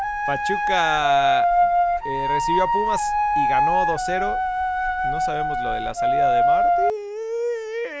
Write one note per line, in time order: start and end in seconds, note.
0.00 0.98 G#5
1.01 1.99 F5
2.00 2.96 A#5
2.96 3.94 G#5
3.94 5.91 F#5
5.94 6.90 F5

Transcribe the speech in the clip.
Pachuca eh, recibió a Pumas y ganó 2-0. No sabemos lo de la salida de Martín.